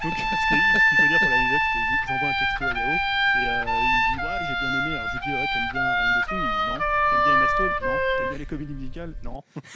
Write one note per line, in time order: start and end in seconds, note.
0.00 2.07 A5
2.07 2.59 G5
2.60 2.73 F5
2.74 3.65 G5
3.65 4.17 A5
4.17 5.21 F5
5.21 5.73 G5
5.74 6.26 F5
6.27 6.79 D#5
6.79 7.81 D5
7.81 8.33 C5